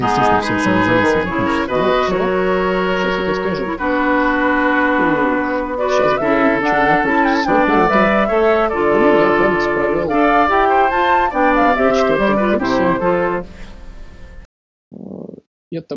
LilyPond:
<<
  \new Staff \with { instrumentName = "flute" } { \time 4/4 \tempo 4 = 143 gis'4 b'2 cis''4 | dis''4 cis''2.~ | cis''4 b'2.~ | b'4.~ b'16 d''4 e''4 fis''16~ |
fis''8. a''8 g''16 a''16 g''8 fis''8 e''4~ e''16~ | e''8. d''2.~ d''16 | f''4 g''4 a''4 g''8 f''8 | e''4 d''4 c''2 | }
  \new Staff \with { instrumentName = "oboe" } { \time 4/4 dis'4 gis'2~ gis'8 ais'8 | b'4 ais'2.~ | ais'4 fis'2.~ | fis'4.~ fis'16 b'4 a'4~ a'16~ |
a'4.~ a'16 d''2 cis''16~ | cis''8. a'2.~ a'16 | d''4. c''4. d''4~ | d''8 c''4 b'8 g'4 a'4 | }
  \new Staff \with { instrumentName = "clarinet" } { \time 4/4 b4 dis'2 e'4 | fis'1~ | fis'8. e'16 d'2.~ | d'4.~ d'16 fis'4 e'4 d'16~ |
d'8. e'4 d'4 b'4 a'16~ | a'8. f'2.~ f'16 | a'4 g'4 f'4 d'4 | g'4. f'8 e'4 f'4 | }
  \new Staff \with { instrumentName = "bassoon" } { \time 4/4 gis4. fis8 e8 dis8 cis4 | b,4 fis2.~ | fis4 b2.~ | b2~ b8. cis'4 d'16~ |
d'8. cis'4 b8 a8 g4 a16~ | a8. d2.~ d16 | d'4 e'4 f'4 b4 | c'4 g4 c4 f4 | }
>>